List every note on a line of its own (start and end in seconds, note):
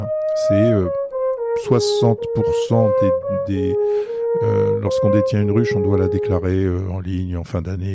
0.00 0.80 D#5
0.82 1.08 C#5
1.11 1.37 C5
1.37 1.63 A#4
1.63 2.16 G#4
2.17 2.69 A#4
2.69 3.21 C5
3.21 3.48 C#5
3.52 4.05 G#4
4.05 4.82 A#4
4.82 5.35 C5
5.38 6.45 G#4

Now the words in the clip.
Hein. C'est 60% des, des euh, lorsqu'on détient une ruche, on doit la déclarer euh, en ligne en fin d'année